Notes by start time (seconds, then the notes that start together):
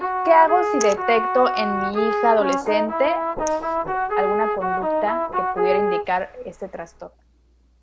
0.00 F#4
0.48 G#4
0.97 F#4
1.94 G#4
2.39 C#4
2.67 D#4
2.89 E4
3.39 D#4
3.61 E4
3.87 F#4
4.10 G#4
4.61 F#4
4.82 D#4
5.05 E4
5.33 F#4
5.56 G#4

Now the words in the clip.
¿Qué hago si detecto en mi hija adolescente alguna conducta que pudiera indicar este trastorno?